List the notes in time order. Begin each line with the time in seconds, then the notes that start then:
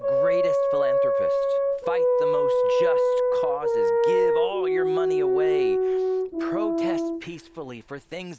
0.00 C#5
1.82 B4
3.61 A#4
4.50 F#4
6.32 E4